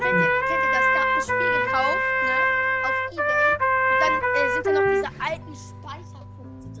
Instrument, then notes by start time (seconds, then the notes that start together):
trumpet
0.00 B4
0.41 C5
1.28 B4
1.66 C5
3.17 D5
3.60 C5
4.21 B4
4.65 G4